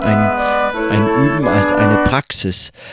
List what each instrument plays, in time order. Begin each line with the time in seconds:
0.00 bassoon G#3, clarinet B3, oboe B4, flute E5
0.36 flute D5
0.72 bassoon A3, clarinet E4, flute C#5
1.05 oboe A4
1.40 bassoon B3, clarinet D4, oboe G#4, flute D5
1.77 oboe F#4